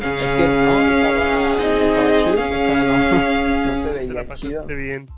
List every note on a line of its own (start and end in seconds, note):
0.00 0.80 C#3
0.00 1.57 C#4
0.00 3.93 G#4
0.00 1.56 F5
0.80 1.57 C#4
1.58 2.35 C4
1.58 2.36 D#4
1.58 2.35 D#5
2.35 3.91 C#4
2.35 3.94 C#4
2.35 3.91 F5